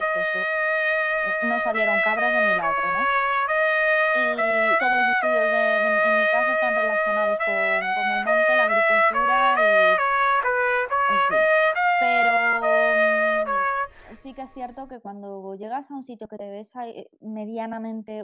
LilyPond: \new Staff \with { instrumentName = "trumpet" } { \time 4/4 \tempo 4 = 138 dis''1 | e''4 dis''4 cis''2 | dis''2 e''4 fis''4 | dis''1~ |
dis''4 e''4 fis''4 dis''4 | e''4 cis''4 dis''4 cis''4 | b'4 cis''4 dis''4 f''4~ | f''4 dis''2 cis''4 | }